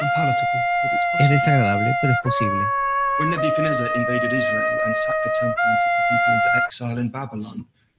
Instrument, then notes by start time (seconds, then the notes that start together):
trumpet
0.00 F5
2.25 C#5
3.36 D#5
5.56 F5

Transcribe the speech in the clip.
Es desagradable, pero es posible.